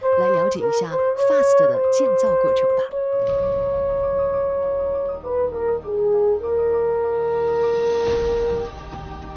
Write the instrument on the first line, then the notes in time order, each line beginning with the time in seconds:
horn
0.01 C5
0.60 A#4
0.90 C5
1.16 C#5
1.73 C5
2.89 C#5
5.23 B4
5.52 A#4
5.84 G#4
6.39 A#4